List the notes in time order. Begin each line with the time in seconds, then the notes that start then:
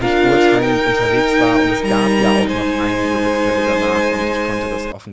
0.00 D4 F4 A#4 F5
0.61 D#4 G5
1.82 G3 A#5
2.47 G#3 C5 G#5